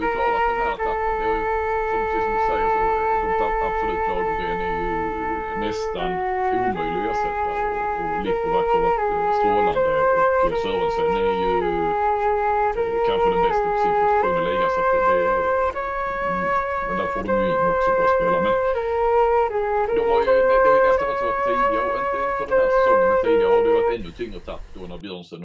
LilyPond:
\new Staff \with { instrumentName = "flute" } { \time 4/4 \tempo 4 = 80 ais'4 a'2.~ | a'1 | fis'4 gis'2 ais'4 | gis'4 c''4 ais'4. gis'8~ |
gis'4 ais'4 gis'4 c''4~ | c''4 cis''2 c''4~ | c''4 ais'4 gis'8 ais'8 c''4 | cis''2 c''4 ais'4 | }